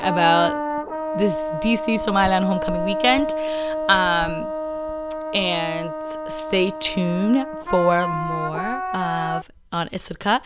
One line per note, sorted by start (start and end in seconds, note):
0.00 0.86 D4
0.88 7.66 D#4
7.66 8.52 F4
8.56 9.42 F#4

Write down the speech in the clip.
about this DC Somaliland homecoming weekend. Um, and stay tuned for more of on Isirka.